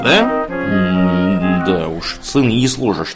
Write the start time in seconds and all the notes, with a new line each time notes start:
0.00 F#3 C4 D#4 D#5
0.26 D#3
0.47 F3 C#4 G#4 C#5
0.68 D#5
0.92 F#3 A#4
1.37 G#3 C4 G#4
1.59 F#4